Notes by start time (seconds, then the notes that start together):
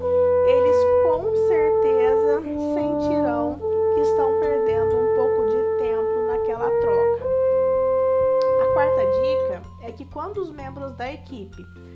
0.00 B4
1.22 A4
2.43 D4
3.60 A4
6.58 A#4
7.20 C5